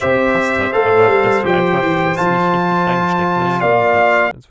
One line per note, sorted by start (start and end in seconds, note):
0.00 0.74 C4
0.00 0.72 G4
0.00 3.58 C5
0.00 0.72 E5
0.72 1.06 A3
0.72 1.44 A4
0.72 1.45 F5
1.06 1.43 G3
1.44 1.81 F3
1.44 2.16 G4
1.44 2.16 G5
1.81 2.17 E3
2.16 3.62 F3
2.16 4.31 F4
2.16 3.60 A5
3.60 4.31 A#3
3.60 4.31 D5
3.60 4.31 F5